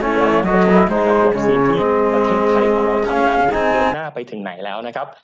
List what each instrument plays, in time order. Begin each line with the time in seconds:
0.00 cello A3, trombone C#4, horn E4, flute C#5
0.43 cello F#3, trombone F#4, horn A4, flute D#5
0.68 trombone E4
0.87 cello G#3, trombone D#4, horn G#4, flute C5
1.33 cello C#3, trombone G#3, flute C#5
1.54 trombone C#4
1.75 cello G#3, trombone C4, flute D#5
3.04 cello C#4, trombone C#4, flute F5
3.50 cello C4, trombone D#4, flute G#5